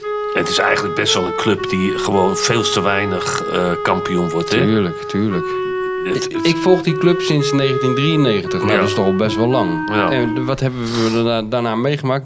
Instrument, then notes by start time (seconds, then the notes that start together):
clarinet
0.00 G#4
1.04 A4
1.56 F#4
2.10 G#4
5.27 F#4
6.31 E4
6.85 F#4
7.36 G#4
8.43 F#4
9.24 E4
9.47 D#4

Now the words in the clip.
het is eigenlijk best wel een club die gewoon veel te weinig eh, kampioen wordt. Hè? tuurlijk, tuurlijk. Het- Ik, het- ik volg die club sinds 1993. Nou, Ja. dat is toch al best wel lang. Ja. En wat hebben we daarna, daarna meegemaakt?